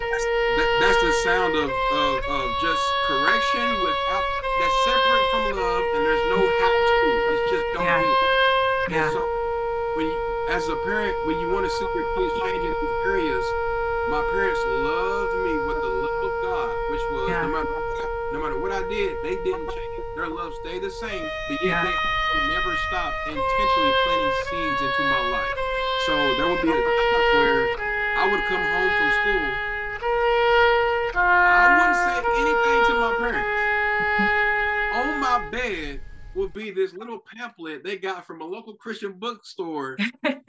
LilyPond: \new Staff \with { instrumentName = "oboe" } { \time 4/4 \tempo 4 = 54 ais'4. c''8 cis''2 | c''4 ais'2 c''4 | ais'1~ | ais'1~ |
ais'2. dis''4~ | dis''4 c''4 cis''4 c''4 | ais'4 gis'2 ais'4 | f'4 ais'4 gis'2 | }